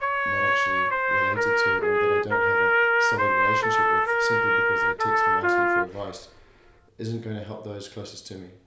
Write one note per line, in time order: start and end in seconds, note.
0.00 0.90 C#5
0.90 1.35 C5
1.36 1.81 A#4
1.81 2.26 G#4
2.30 3.17 A#4
3.17 3.62 C5
3.62 4.06 A4
4.06 4.96 A#4
4.99 5.43 A4
5.43 5.88 F4